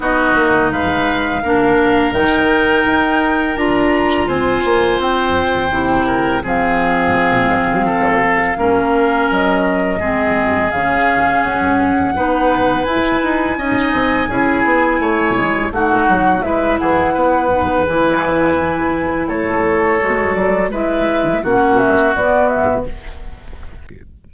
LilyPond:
<<
  \new Staff \with { instrumentName = "flute" } { \time 4/4 \tempo 4 = 84 dis''4 f''2 g''4~ | g''4 ais''4 gis''4 g''4~ | g''4 f''2.~ | f''4 dis''2 f''4 |
fis''2 gis''2~ | gis''2 fis''4 e''8 fis''8~ | fis''4 gis''2 cis''4~ | cis''8 d''8 e''4 fis''8 e''8 d''8 e''8 | }
  \new Staff \with { instrumentName = "oboe" } { \time 4/4 fis'4 b'4 ais'2~ | ais'2 c''2~ | c''8 ais'8 gis'2 a'4 | ais'2 gis'2~ |
gis'4 b'2 dis''4 | gis'4 cis''4 fis'4 b'8 gis'8 | b'2. a'4~ | a'4 b'4 fis'2 | }
  \new Staff \with { instrumentName = "clarinet" } { \time 4/4 dis'2 d'4 dis'4~ | dis'4 f'2. | e'4 c'2. | cis'2 c'4 cis'4~ |
cis'4 dis'4 e'4 dis'4 | e'2 dis'4 e'4~ | e'8 dis'8 e'2. | fis'4 e'4 cis'4 b4 | }
  \new Staff \with { instrumentName = "bassoon" } { \time 4/4 b8 ais8 gis4 ais4 dis4 | dis'4 d'4 c'8 ais8 c'4 | c4 f2. | ais4 fis4 gis4 cis4 |
cis'4 b4 e'8 dis'8 cis'8 c'8 | cis'8 b8 a8 gis8 a8 fis8 gis8 e8 | b4 e2 a4 | gis8 fis8 gis4 ais4 b4 | }
>>